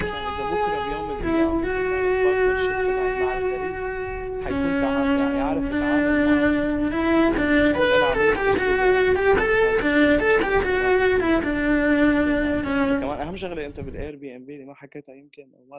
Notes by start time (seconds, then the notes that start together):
0.00 G#4
1.22 E4
1.63 F#4
4.49 C#4
5.70 D4
6.91 E4
7.36 D4
7.75 B4
8.13 A4
8.35 G4
8.56 F#4
9.15 G4
9.38 A4
9.81 D4
10.19 A4
10.42 G4
10.63 F#4
11.20 E4
11.43 D4
12.64 C#4